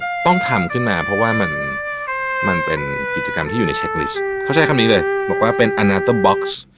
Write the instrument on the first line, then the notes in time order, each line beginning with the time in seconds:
trumpet
0.00 F5
0.69 D5
2.07 C5
2.76 B4
3.45 A4
4.14 G4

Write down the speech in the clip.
ต้องทำขึ้นมา เพราะว่ามันมันเป็น กิจกรรมที่อยู่ในเช็คลิสต์เขาใช้คำนี้เลย บอกว่าเป็น another box